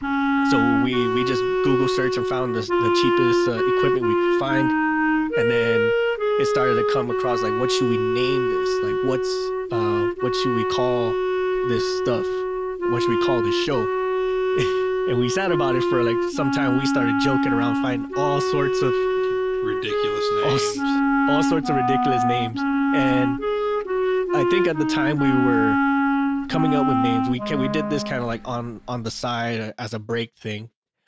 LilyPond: \new Staff \with { instrumentName = "clarinet" } { \time 4/4 \tempo 4 = 68 cis'4 fis'2 f'4 | fis'8 f'8 dis'4 ais'4 gis'4 | fis'2. f'8 fis'8~ | fis'2~ fis'8 f'4 fis'8~ |
fis'4. f'4 cis'4.~ | cis'8 fis'2 gis'4 cis'8~ | cis'8 b4 cis'4 gis'8 fis'8 f'8 | dis'8 cis'4. c'4 gis4 | }